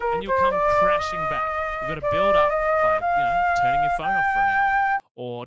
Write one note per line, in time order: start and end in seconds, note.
0.00 0.23 A#4
0.27 0.51 C5
0.51 0.98 D5
0.98 1.98 D#5
2.02 2.49 D5
2.49 2.99 D#5
3.00 4.00 F5
4.02 5.00 G5